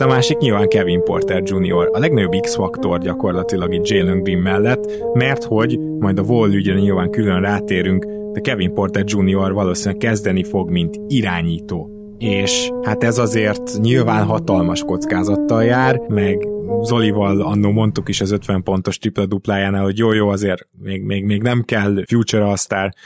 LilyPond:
\new Staff \with { instrumentName = "tuba" } { \time 4/4 \tempo 4 = 108 ais4 a4 g4 a4 | ais4 c'4 ais8 gis8 g4 | gis4 ais4 dis2 | gis1~ |
gis1~ | gis2 b2~ | b4 e4 d'4 dis'8 d'8 | c'8 ais8 gis4 ais4 dis4 | }